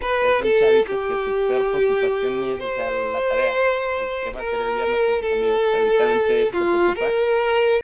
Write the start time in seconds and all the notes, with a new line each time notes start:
0.01 B4
0.42 A4
0.87 G4
2.59 C5
4.39 A#4
5.22 A4
6.53 F4
6.95 A#4